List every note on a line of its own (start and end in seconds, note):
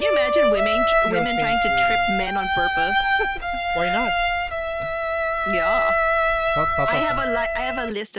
0.00 0.57 D5
0.57 1.13 E5
1.13 2.25 F5
2.25 3.39 G5
3.41 4.50 F5
4.50 7.90 E5